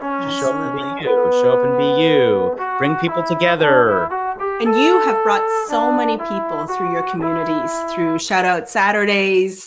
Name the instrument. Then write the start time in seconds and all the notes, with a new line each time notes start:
trombone
0.00 C#4
1.03 B3
2.57 F#4
3.07 E4
3.61 D4
3.87 E4
4.10 F#4
4.39 G4
4.65 A4
5.68 D4
6.18 E4
6.68 F#4
7.21 E4